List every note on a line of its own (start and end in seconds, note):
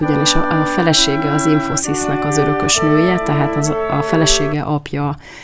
0.00 0.91 B3
0.00 0.91 D4
0.00 0.90 D5
0.00 1.82 G5
0.90 1.81 C#4
0.90 1.83 E4
0.90 1.81 E5
1.82 2.73 D4
1.82 2.26 F#4
1.82 3.64 D5
1.82 2.72 F#5
2.26 2.71 G4
2.72 4.54 A3
2.72 3.19 A4
2.72 4.54 E5
3.20 3.62 E4
3.62 4.07 A4
3.62 4.54 C#5
4.07 4.53 G4